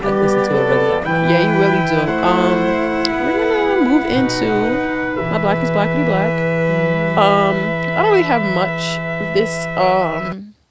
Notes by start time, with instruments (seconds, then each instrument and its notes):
0.00 double bass G3, cello B3, violin G4, trumpet D5
0.50 double bass F#3, violin A4
1.02 double bass E3, cello E4, violin B4, trumpet G5
2.06 double bass A3, violin C5, trumpet F#5
3.11 double bass B3, violin B4
4.13 double bass B2, cello D#4
5.16 double bass E3, cello G#4, trumpet E5